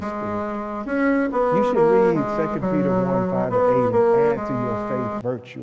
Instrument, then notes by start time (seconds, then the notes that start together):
bassoon
0.00 G#3
0.85 C#4
1.32 B3
1.74 A#3
2.14 G#3
2.61 F#3
3.49 B3
3.91 A#3
4.35 G#3